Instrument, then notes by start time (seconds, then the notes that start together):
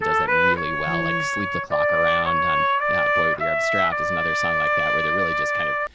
trumpet
0.00 A4
0.27 B4
0.56 C#5
1.70 D5
2.25 C#5
2.79 D5
3.39 E5
3.91 D5